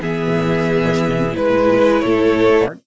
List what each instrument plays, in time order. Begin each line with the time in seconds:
0.00 cello E3, viola B3, violin G#4 E5
1.32 cello G#3, viola E4, violin B4
1.99 cello A3, violin A4 C#5